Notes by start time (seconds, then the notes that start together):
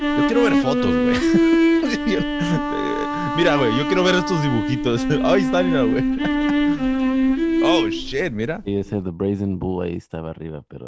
0.00 D4
0.31 C#4
0.62 B3
1.21 E4
1.84 D4
4.94 C4
6.18 D4
6.77 C4
7.37 E4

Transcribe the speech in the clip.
Yo quiero ver fotos, güey. Eh, mira, güey, yo quiero ver estos dibujitos. Ahí están, mira, güey. Oh, shit, mira. Sí, ese The Brazen Bull ahí estaba arriba, pero.